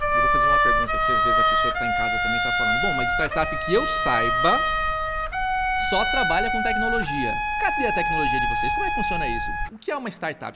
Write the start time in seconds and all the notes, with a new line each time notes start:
0.00 D5
0.87 D#5
1.74 F5
3.30 D#5
5.31 F#5
7.06 G#5